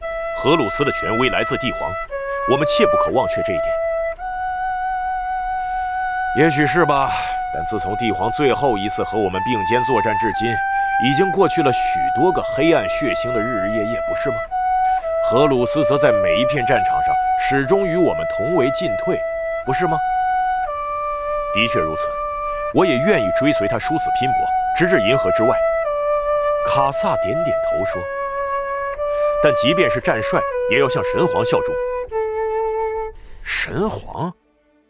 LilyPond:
\new Staff \with { instrumentName = "flute" } { \time 4/4 \tempo 4 = 58 e''2 cis''8 d''8 e''4 | fis''1~ | fis''4 a''4 g''4 fis''4 | e''2 fis''8 e''8 d''4 |
fis''4 e''2 fis''4 | d''2 e''4 fis''4 | e''4 d''4 e''4 cis''4 | d''4 cis''8 b'4. a'4 | }